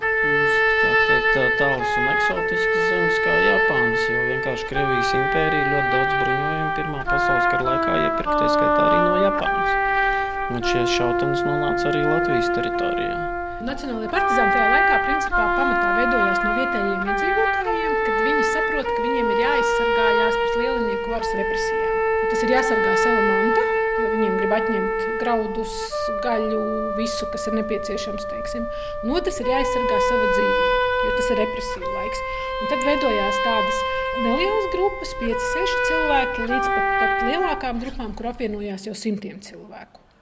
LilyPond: \new Staff \with { instrumentName = "oboe" } { \time 4/4 \tempo 4 = 51 a'4. gis'8 a'2 | g'2 f'8 e'8 d'4 | g'4 f'2. | g'4 f'4. g'8 a'4 |
ais'2 a'2~ | a'2 d''2~ | d''4 b'2 c''4~ | c''2 b'4 g'4 | }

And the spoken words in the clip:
mums, tā teikt, tā- tālas un eksotiskas zemes kā Japānas. Jo vienkārši Krievijas impērija ļoti daudz bruņojumu Pirmā pasaules kara laikā iepirktais skaitā arī no Japānas. Un šie šautenes nonāca arī Latvijas teritorijā. Nacionālajie partizāni tajā laikā principā pamatā veidojās no vietējiem iedzīvotājiem, kad viņi saprot, ka viņiem ir jāizsargājās pret lielinieku varas represijām. Jo tas ir jāsargā sava manta, jo viņiem grib atņemt graudus, gaļu, visu, kas ir nepieciešams. Teiksim. Un otrs ir jāizsargā sava dzīvība. Jo tas ir represija laiks. Un tad veidojās tādas nelielas grupas, 5, 6 cilvēki, līdz pat, pat lielākām grupām, kur apvienojās jau simtiem cilvēku.